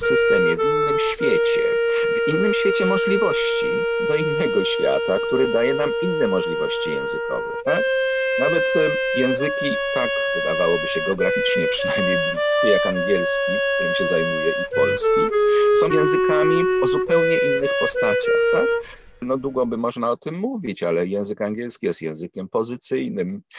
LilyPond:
\new Staff \with { instrumentName = "clarinet" } { \time 4/4 \tempo 4 = 102 ais'4 a'4 ais'2~ | ais'1~ | ais'1~ | ais'4 c''2. |
cis''2. b'4 | cis''4 d''4 cis''2~ | cis''4 b'8 a'8 gis'4 fis'4~ | fis'4 b'4 cis''8 b'8 ais'4 | }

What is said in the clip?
systemie, w innym świecie, w innym świecie możliwości do innego świata, który daje nam inne możliwości językowe. Tak? Nawet języki tak, wydawałoby się geograficznie przynajmniej bliskie, jak angielski, którym się zajmuję, i polski, są językami o zupełnie innych postaciach. Tak? No długo by można o tym mówić, ale język angielski jest językiem pozycyjnym,